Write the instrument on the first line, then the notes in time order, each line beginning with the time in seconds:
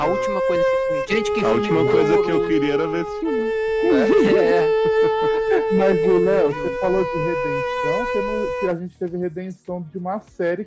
violin
0.00 C5
1.07 G#4
3.23 A4
6.51 B4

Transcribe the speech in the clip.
A última coisa que ele queria. Gente, que A filme última coisa que eu horroroso. queria era ver esse filme. É. Mas o Léo, você falou de redenção, temos, a gente teve redenção de uma série